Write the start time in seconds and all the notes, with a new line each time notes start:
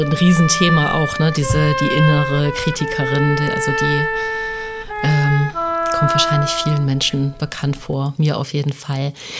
0.00 D5
1.41 C5
2.42 B4
2.78 A4
4.88 G#4
5.53 E4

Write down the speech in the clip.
ein Riesenthema auch, ne? Diese die innere Kritikerin, die, also die ähm, kommt wahrscheinlich vielen Menschen bekannt vor, mir auf jeden Fall.